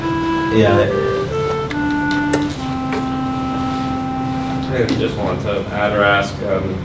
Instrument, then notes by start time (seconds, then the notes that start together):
clarinet
0.00 E4
0.63 F4
0.87 G4
1.28 A4
1.70 D4
2.54 C4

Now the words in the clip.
yeah. I just wanted to add or ask, um,